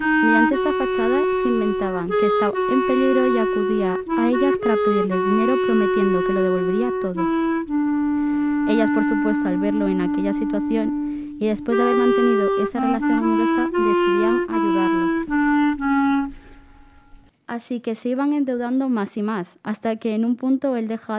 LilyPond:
\new Staff \with { instrumentName = "clarinet" } { \time 4/4 \tempo 4 = 118 dis'4 fis'2. | gis'4 fis'2. | e'8 fis'8 gis'4 fis'2~ | fis'2 e'4 d'4~ |
d'1~ | d'2. g'4~ | g'4 c'8 d'8 e'4 f'4~ | f'8 e'4. d'4 cis'4 | }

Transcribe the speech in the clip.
mediante esta fachada se inventaban que estaba en peligro y acudía a ellas para pedirles dinero prometiendo que lo devolvería todo. Ellas, por supuesto, al verlo en aquella situación y después de haber mantenido esa relación amorosa, decidían ayudarlo. Así que se iban endeudando más y más, hasta que en un punto él dejaba